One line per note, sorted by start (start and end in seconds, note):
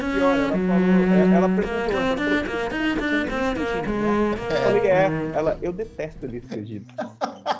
0.00 0.53 C#4
0.53 1.62 F#3
1.63 1.91 A#3
1.92 2.17 C4
2.17 2.45 D4
2.46 2.70 A#3
2.70 2.98 D#4
2.99 3.26 D4
3.30 3.56 C4
3.56 3.83 A#3
3.86 4.36 G#3
4.36 4.91 A#3
4.92 5.46 D#3